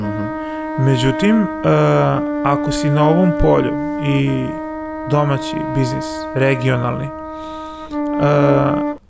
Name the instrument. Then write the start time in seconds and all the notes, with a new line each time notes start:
bassoon
0.00 D#4
2.11 D4
4.24 D#4
7.89 D4